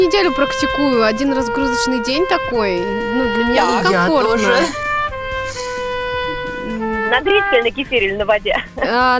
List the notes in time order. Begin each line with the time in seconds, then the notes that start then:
0.00 C5
1.27 A#4
2.12 C5
2.54 A#4
4.25 C5
4.72 D5
5.10 C5
5.55 B4
6.79 A4
7.25 G4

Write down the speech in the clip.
неделю практикую один разгрузочный день такой. Ну, для меня Я некомфортно. тоже. М, На гречке или на кефире или на воде? а,